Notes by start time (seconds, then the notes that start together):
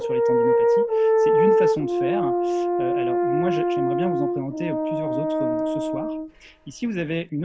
0.00 A#4
0.88 A4
1.79 F4
4.50 D#4